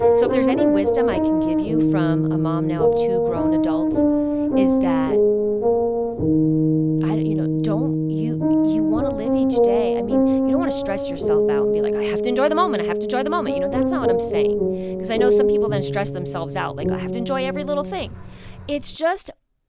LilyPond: \new Staff \with { instrumentName = "tuba" } { \time 4/4 \tempo 4 = 107 ais8 c'8 d'8 ais8 dis'4 dis4~ | dis4 ais4 dis'4 d'4 | c'4 gis4 ais4 dis4~ | dis2. dis'4 |
cis'8 c'8 ais4 c'4 cis'4 | gis1 | cis'8 c'8 ais8 gis8 fis4 gis4 | cis2 fis2 | }